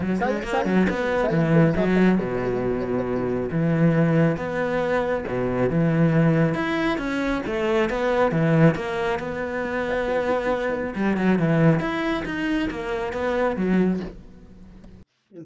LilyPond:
\new Staff \with { instrumentName = "cello" } { \time 4/4 \tempo 4 = 137 fis8 gis8 ais8 fis8 b4 e4 | fis4 b,2. | e2 b2 | b,4 e2 e'4 |
cis'4 a4 b4 e4 | ais4 b2.~ | b4 g8 fis8 e4 e'4 | dis'4 ais4 b4 fis4 | }